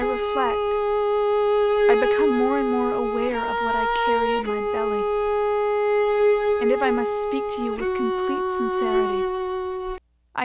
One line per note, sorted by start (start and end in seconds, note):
0.00 3.30 G#4
3.33 4.44 A#4
4.44 7.78 G#4
7.80 9.98 F#4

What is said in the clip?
reflect, I become more and more aware of what I carry in my belly. And if I must speak to you with complete sincerity, I